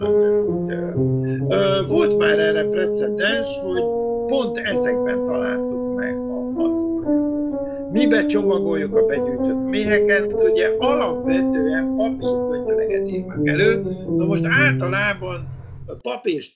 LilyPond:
\new Staff \with { instrumentName = "tuba" } { \time 4/4 \tempo 4 = 128 gis4 f4 c4 cis4 | gis2. cis'4 | ais2 b2~ | b2 e'4 d'4 |
cis'4 d'4 g4 a8 b8 | c'4 gis4 a4 b4 | c'2 b4 a8 g8 | fis8 d8 g8 fis8 e4 c4 | }